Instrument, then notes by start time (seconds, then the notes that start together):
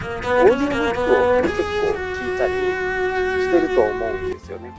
cello
0.01 A#3
0.23 B3
0.48 C#4
0.71 A#3
0.94 B3
1.47 G#4
1.94 F#4